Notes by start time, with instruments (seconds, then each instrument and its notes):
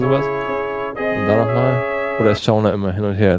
0.00 tuba C#3, trombone E4, horn G#4, trumpet C#5
0.47 tuba C#4
0.95 tuba C4, trombone G#4, trumpet D#5, horn D#5
1.42 tuba C#4, horn C#5, trumpet E5